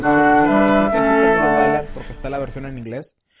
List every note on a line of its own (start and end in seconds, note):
0.00 0.47 D3
0.00 0.90 D4
0.00 0.44 F#4
0.00 0.47 F#5
0.44 0.91 G3
0.44 0.89 B4
0.44 1.37 E5
0.91 1.36 A3
0.91 1.33 C#4
0.91 1.83 A4
1.33 1.81 D3
1.33 1.78 A3
1.33 1.83 F#5